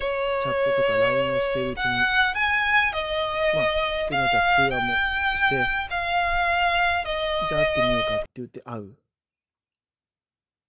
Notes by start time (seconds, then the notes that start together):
0.00 C#5
1.76 F#5
2.34 G#5
2.92 D#5
4.11 F5
4.70 G5
5.90 F5
7.05 D#5